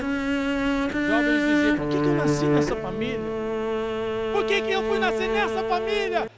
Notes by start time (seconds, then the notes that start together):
0.00 C#4
0.92 D4
1.77 D3
2.70 A3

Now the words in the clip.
jovens dizer: por que, que eu nasci nessa família? Por que, que eu fui nascer nessa família?